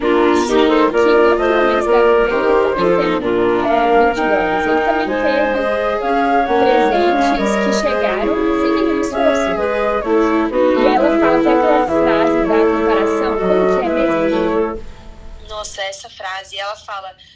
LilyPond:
<<
  \new Staff \with { instrumentName = "flute" } { \time 4/4 \tempo 4 = 130 ais'4. c''8 d''4 dis''4 | d''4 c''2 ais'4 | f''4 g''2 gis''4 | dis''4 f''4 fis''4 f''4 |
dis''4.~ dis''16 cis''2 e''16~ | e''8. dis''4 cis''4 b'4 e''16~ | e''8. fis''4 e''4~ e''16 cis''4~ | cis''4 dis''4 e''4 cis''4 | }
  \new Staff \with { instrumentName = "clarinet" } { \time 4/4 f'4 g'8 a'8 ais'4 c''4 | ais'2 a'4 f'4 | ais'2. c''4~ | c''4 cis''2.~ |
cis''4 c''8. gis'2 cis''16~ | cis''8. b'4 a'4 fis'4 b'16~ | b'16 gis'8 a'4 gis'4~ gis'16 a'4~ | a'2 b'4. a'8 | }
  \new Staff \with { instrumentName = "viola" } { \time 4/4 d'4 dis'4 f'2~ | f'4 g'4 f'8 dis'8 d'4~ | d'4 dis'2. | gis'2 cis'8 dis'8 f'8 cis'8 |
ais'4 gis'8 fis'16 e'2 gis'16~ | gis'4.~ gis'16 e'4 dis'4 e'16~ | e'4~ e'16 dis'8 e'2~ e'16~ | e'4 fis'4 e'2 | }
  \new Staff \with { instrumentName = "bassoon" } { \time 4/4 ais4 dis4 ais4 a4 | ais4 dis4 f4 ais,4 | ais4 dis'4 dis4 gis4~ | gis4 cis'4 ais4 gis4 |
g4 gis4 cis4.~ cis16 cis'16~ | cis'8. gis4 a4 b8 a8 gis16~ | gis16 e8 b4 e4~ e16 a4 | gis4 fis4 gis8 e8 a4 | }
>>